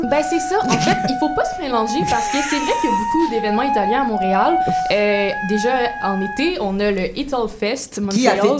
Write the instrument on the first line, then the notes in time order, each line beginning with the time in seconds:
flute
0.00 F#5
1.65 G#5
2.48 A#5
3.27 G#5
4.11 F#5
4.91 G#5